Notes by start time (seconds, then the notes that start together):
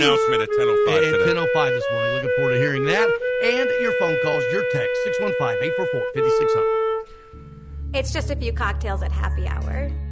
0.00 A4
0.46 G#4
0.91 A#4
1.36 B4
1.80 C#5
2.24 B4
2.73 G#4
2.95 A#4
3.19 B4
6.14 A4